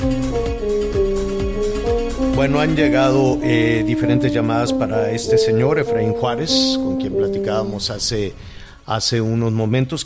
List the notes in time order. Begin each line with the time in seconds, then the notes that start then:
0.00 C4
0.32 A#3
0.60 G#3
0.93 G3
1.54 G#3
1.83 A#3
2.17 C4
2.77 D4
3.41 D#4
4.01 D4
4.66 C4
4.92 A#3
5.26 A3
5.85 A#3
6.48 C4
7.12 G3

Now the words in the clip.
Bueno, han llegado eh, diferentes llamadas para este señor, Efraín Juárez, con quien platicábamos hace, hace unos momentos.